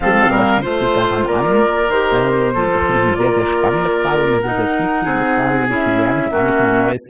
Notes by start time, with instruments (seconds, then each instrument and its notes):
0.00 bassoon F3, clarinet C4, oboe A4, flute F5
0.29 bassoon G3, oboe A#4
0.61 bassoon A3, clarinet F4, oboe C5, flute C5
1.26 bassoon A#3, oboe A#4, flute D5
1.88 bassoon D#3, clarinet G4, flute C5
2.54 bassoon F3, clarinet F4, oboe A4
3.13 bassoon A#3, oboe A#4, flute D5
4.41 clarinet D#4, bassoon D#4, flute F#5
5.04 bassoon C4, oboe G#4
5.68 bassoon C#4, clarinet E4, flute E5
6.30 bassoon A#3, clarinet C#4, oboe F#4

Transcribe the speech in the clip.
finde, oder schließt sich daran an. Ähm, das finde ich eine sehr, sehr spannende Frage und eine sehr, sehr tiefgehende Frage, nämlich wie lerne ich eigentlich mein neues